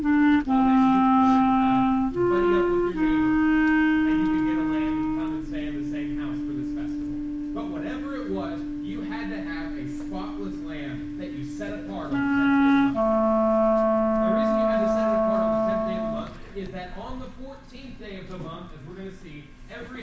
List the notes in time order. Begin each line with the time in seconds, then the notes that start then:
0.00 D4
0.45 C4
2.11 F4
2.93 D#4
5.43 D4
12.09 C#4
12.93 A3